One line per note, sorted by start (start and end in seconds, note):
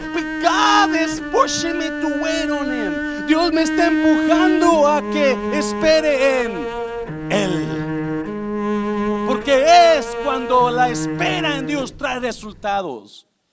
0.00 1.18 D#4
1.19 3.53 D4
3.53 4.71 D#4
4.71 5.88 G#3
5.89 7.07 A#3
7.08 8.25 D#3
8.25 9.42 G#3
9.42 10.59 A#3
10.60 11.78 D#3